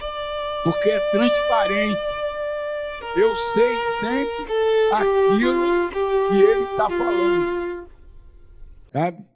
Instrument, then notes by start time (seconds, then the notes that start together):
violin
0.00 D5
3.00 A#4
4.48 A4
4.98 G4
5.42 F4
5.93 G4
6.88 F4